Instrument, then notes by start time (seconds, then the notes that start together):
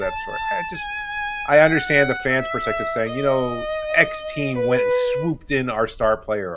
violin
0.00 A5
0.74 G#5
1.51 F#5
2.29 E5
3.06 D#5
4.55 B4